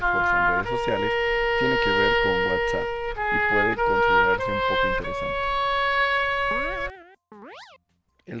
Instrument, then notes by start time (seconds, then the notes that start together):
oboe
0.00 F4
0.64 A#4
3.16 G#4
3.77 A#4
4.38 C5
5.03 C#5